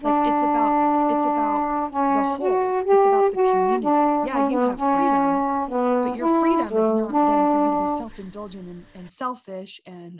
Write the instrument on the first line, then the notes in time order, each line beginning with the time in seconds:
saxophone
0.00 D4
1.89 C#4
2.39 F#4
2.84 G4
3.32 F#4
3.80 D4
4.29 C#4
4.50 B3
4.76 C#4
5.68 B3
6.18 E4
6.66 A3
7.10 D4